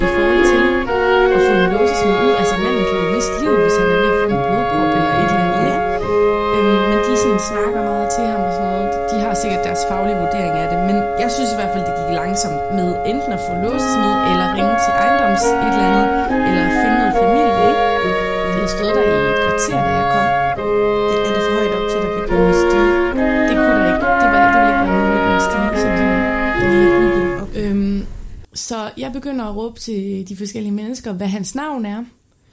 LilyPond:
<<
  \new Staff \with { instrumentName = "flute" } { \time 4/4 \tempo 4 = 70 cis''4 fis''4 f''4 dis''4~ | dis''4 f''2 dis''4~ | dis''4 f''2.~ | f''1 |
gis''4 f''4 fis''4 gis''8 fis''8 | f''4 dis''2 f''4 | dis''2 cis''4 dis''4 | f''4 dis''2 cis''4 | }
  \new Staff \with { instrumentName = "oboe" } { \time 4/4 gis'4 ais'8 c''8 cis''2 | c''4 cis''2 c''4~ | c''4 cis''2.~ | cis''1 |
dis''4 cis''4 ais'4 gis'4 | cis''2 c''4 cis''4 | c''2 ais'4 gis'8 fis'8 | f'4 ais'4 gis'2 | }
  \new Staff \with { instrumentName = "viola" } { \time 4/4 f'4 fis'4 gis'4 ais'4 | gis'1~ | gis'1~ | gis'1~ |
gis'2 cis'4 dis'4 | ais'2 gis'2~ | gis'2 f'4 dis'4 | cis'4.~ cis'16 ais16 c'4 f'4 | }
  \new Staff \with { instrumentName = "tuba" } { \time 4/4 cis'8 c'8 ais4 gis4 fis4 | gis4 cis8 dis8 f8 fis8 gis4~ | gis4 cis'2.~ | cis'1 |
c'4 cis'4 ais4 c'4 | ais8 gis8 fis4 gis4 cis4 | gis2 ais4 c'4 | cis'4 fis4 gis4 cis4 | }
>>